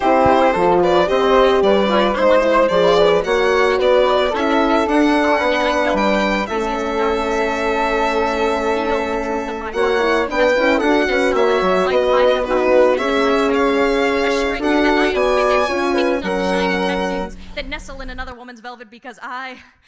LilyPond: <<
  \new Staff \with { instrumentName = "violin" } { \time 4/4 \tempo 4 = 111 c''4. d''8 dis''4 d''4 | c''4 d''4 fis''4 d''4 | e''4 fis''2 g''4 | e''1~ |
e''2 fis''4 g''4 | fis''4 e''4 dis''4 b'4 | e''4 f''2 fis''4 | gis''2 fis''2 | }
  \new Staff \with { instrumentName = "flute" } { \time 4/4 g'4 a'8 b'8 c''4 b'4 | c''4. b'8 cis''4 b'4 | a'2 b'2 | a'1~ |
a'2 cis''4 b'4 | a'8 b'8 cis''4 b'4 fis'4 | cis''2. a'4 | d''4 cis''8 b'8 ais'2 | }
  \new Staff \with { instrumentName = "horn" } { \time 4/4 e'4 f'4 g'4. f'8 | dis'8 e'8 gis'4 fis'2 | e'4 d'2. | cis'1~ |
cis'2 fis'8 e'8 d'8 e'8 | fis'2. dis'4 | gis'2. fis'4~ | fis'4 f'4 cis'2 | }
  \new Staff \with { instrumentName = "bassoon" } { \time 4/4 c'4 f4 c'4 g4 | gis4 f4 ais4 b4 | cis'4 d'4 b4 g4 | a1~ |
a2 ais4 b8 cis'8 | d'8 cis'8 ais8 fis8 b2 | cis'2. d'4 | b4 cis'4 fis2 | }
>>